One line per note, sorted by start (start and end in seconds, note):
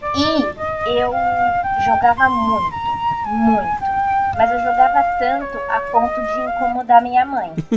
0.01 0.55 D5
0.56 1.10 D#5
1.10 1.63 F5
1.63 2.01 G5
2.01 2.14 A#5
2.16 2.70 C6
2.71 3.25 A#5
3.25 3.79 G#5
3.80 4.33 G5
4.33 5.40 F5
5.40 5.93 C#5
5.93 6.46 D#5
6.46 6.73 F5